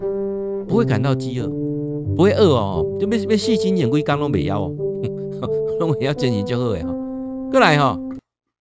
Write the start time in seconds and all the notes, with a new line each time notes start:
0.00 G3
0.69 C3
1.39 D3
2.04 G2
2.74 G3
3.40 A3
4.10 D3
4.77 G3
5.44 A3
6.16 B3
6.80 C4